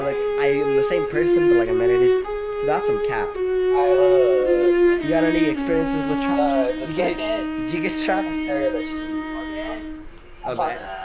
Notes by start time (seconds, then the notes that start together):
0.00 G#4
1.13 F4
1.66 F#4
2.24 G#4
3.34 F#4
4.45 F4
5.00 D#4
5.55 C#4
6.68 D#4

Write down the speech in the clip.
look I am the same person, but like I'm edited. So that's some cap. I love You got any experiences with traps? the, the you second, get, did you get second trapped? scenario that you talked about. Oh, I'm the,